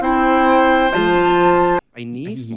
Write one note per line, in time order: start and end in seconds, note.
0.00 0.90 C4
0.00 0.90 E4
0.00 1.79 C5
0.00 0.91 G5
0.91 1.79 F3
0.91 1.79 F4
0.91 1.79 A5